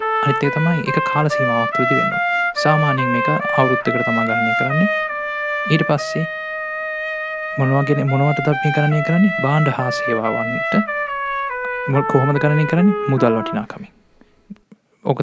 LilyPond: \new Staff \with { instrumentName = "trumpet" } { \time 4/4 \tempo 4 = 141 a'4 b'4 c''4 d''4 | e''4 f''4 d''4 c''4 | d''4 e''4 f''4 dis''4 | d''2 dis''2~ |
dis''2. f''4 | g''4 e''2 d''4 | e''4. d''8 cis''4 b'4 | a'4 b'4 gis'4 e'4 | }